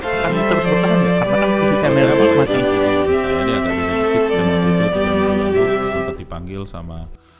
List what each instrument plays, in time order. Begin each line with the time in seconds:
0.00 cello A3, viola A4, violin C5 F5
0.29 cello G3
0.35 violin E5
0.61 cello F3, violin D5
1.23 cello G3, viola G4, violin B4
1.85 cello A3, viola E4, violin A4 C5
2.45 cello B3, viola D4, violin G4 D5
3.05 cello C4, viola C4, violin E5
3.68 cello A3, violin A4
4.29 cello F3, violin D5
4.90 cello G3, viola B3, violin G4
5.52 cello C3, viola G3, violin E5